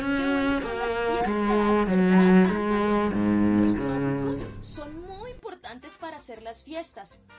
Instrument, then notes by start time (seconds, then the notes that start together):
cello
0.00 C#4
0.62 A#3
1.25 G#3
1.86 F#3
2.48 G#3
3.13 G#2
3.77 C#3